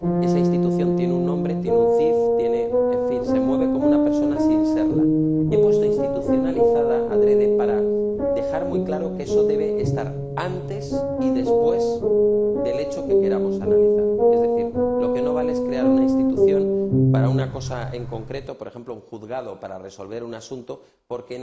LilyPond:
\new Staff \with { instrumentName = "tuba" } { \time 4/4 \tempo 4 = 110 f2. ais4~ | ais4 b4 c'4 d'4 | dis'4 dis4 gis4 cis'8 c'8 | ais4 gis2 cis'4 |
fis4 gis4 cis2 | cis'8 c'8 ais4 gis4 cis'4 | g4 gis4 ais4 b4~ | b4 c'4 g4 c4 | }